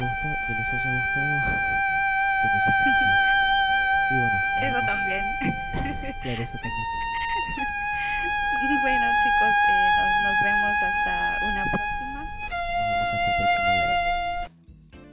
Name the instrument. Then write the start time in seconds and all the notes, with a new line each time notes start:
violin
0.00 G5
6.62 A#5
7.58 G#5
12.51 F5